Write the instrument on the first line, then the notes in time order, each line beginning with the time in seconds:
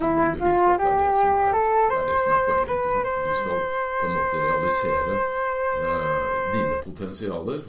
flute
0.00 E4
0.39 F4
0.78 G4
1.52 A4
1.90 C5
2.67 B4
3.03 C5